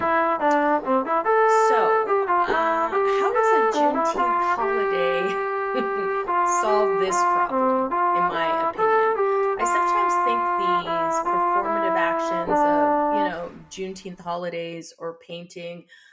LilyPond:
\new Staff \with { instrumentName = "trombone" } { \time 4/4 \tempo 4 = 144 e'4 d'4 c'8 e'8 a'4~ | a'4 g'8 f'8 e'4 g'4 | a'4 d'8 e'8 f'4 g'4~ | g'2. f'4 |
g'4 f'4 c'4 f'4 | e'4 a'4 g'4 f'4~ | f'2 e'4 f'4 | e'2 d'2 | }